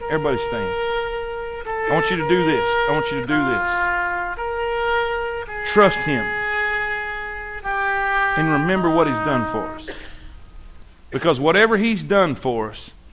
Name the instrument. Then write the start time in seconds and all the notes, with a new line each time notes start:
oboe
0.00 A#4
1.65 A4
2.18 A#4
3.28 F4
4.36 A#4
5.47 G#4
7.63 G4
8.73 D#4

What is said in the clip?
Everybody stand. I want you to do this. I want you to do this. Trust Him. And remember what He's done for us. Because whatever He's done for us,